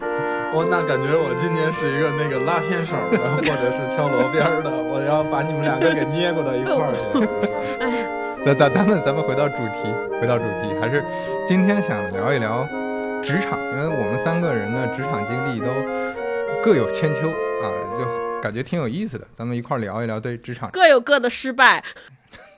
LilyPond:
<<
  \new Staff \with { instrumentName = "trumpet" } { \time 4/4 \tempo 4 = 104 ais'4 c''2 d''4 | e''4 f''4 g''4 f''4 | g''1~ | g''8 f''2 dis''4 f''8~ |
f''4. g''8 gis''8 ais''4. | gis''4 fis''2 f''4 | gis''4 fis''4 f''4 dis''8 f''8 | fis''8 f''8 dis''2 cis''4 | }
  \new Staff \with { instrumentName = "horn" } { \time 4/4 f'4. g'8 a'4 ais'4~ | ais'4 a'4 c''4. ais'8~ | ais'2.~ ais'8 c''8~ | c''4. ais'8 gis'8 g'4 c''8~ |
c''8 ais'2~ ais'8 cis''4 | c''4 ais'4 gis'2 | c''4 ais'4 gis'8 ais'8 c''4 | cis''2 c''4 ais'4 | }
  \new Staff \with { instrumentName = "trombone" } { \time 4/4 d'4 c'4 f'2 | g'4 c'4 dis'4 f'4 | dis'1~ | dis'4 d'16 c'16 d'4 dis'4.~ |
dis'8 d'4 dis'2~ dis'8~ | dis'4 cis'4 dis'4 cis'4 | dis'4 cis'8 dis'8 f'8 fis'8 gis'4 | ais'2 f'2 | }
  \new Staff \with { instrumentName = "tuba" } { \time 4/4 ais4 a4 f4 ais4 | g4 f4 c'4 d'4 | dis'4 dis4 dis'4 d'8 c'8 | ais8 gis4 ais4 c'8 ais8 gis8~ |
gis8 ais8 gis8 g8 f8 dis8 f8 g8 | gis4 ais4 c'4 cis'4 | gis4 ais8 c'8 cis'4 c'4 | ais8 gis8 g4 a4 ais4 | }
>>